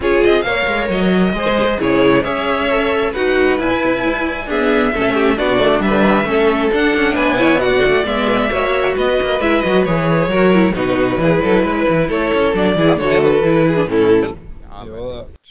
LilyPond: <<
  \new Staff \with { instrumentName = "violin" } { \time 4/4 \tempo 4 = 134 cis''8 dis''8 f''4 dis''2 | cis''4 e''2 fis''4 | gis''2 e''2 | d''4 e''2 fis''4 |
gis''4 fis''4 e''2 | dis''4 e''8 dis''8 cis''2 | b'2. cis''4 | d''4 cis''8 b'4. a'4 | }
  \new Staff \with { instrumentName = "violin" } { \time 4/4 gis'4 cis''2 c''4 | gis'4 cis''2 b'4~ | b'2 gis'4 a'8 g'8 | fis'4 b'4 a'2 |
b'8 cis''8 d''2 cis''4 | b'2. ais'4 | fis'4 gis'8 a'8 b'4 a'4~ | a'8 gis'8 a'4. gis'8 e'4 | }
  \new Staff \with { instrumentName = "viola" } { \time 4/4 f'4 ais'2 gis'4 | e'4 gis'4 a'4 fis'4 | e'2 b4 cis'4 | d'2 cis'4 d'4~ |
d'8 e'8 fis'4 b4 fis'4~ | fis'4 e'8 fis'8 gis'4 fis'8 e'8 | dis'4 e'2. | d'8 e'8 fis'4 e'8. d'16 cis'4 | }
  \new Staff \with { instrumentName = "cello" } { \time 4/4 cis'8 c'8 ais8 gis8 fis4 gis4 | cis4 cis'2 dis'4 | e'2 d'4 a4 | b8 a8 g4 a4 d'8 cis'8 |
b4. a8 gis4 ais4 | b8 ais8 gis8 fis8 e4 fis4 | b,4 e8 fis8 gis8 e8 a8 cis'8 | fis8 e8 d4 e4 a,4 | }
>>